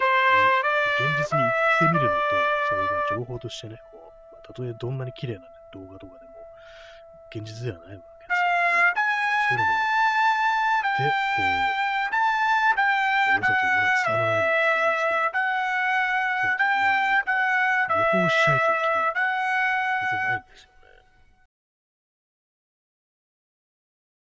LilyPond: \new Staff \with { instrumentName = "trumpet" } { \time 4/4 \tempo 4 = 94 c''4 d''4 e''4 d''4~ | d''4 e''2.~ | e''1~ | e''4 f''4 gis''4 a''4~ |
a''4 g''2 a''4 | g''4 fis''4 e''2 | fis''2 g''4 fis''4 | e''2 fis''2 | }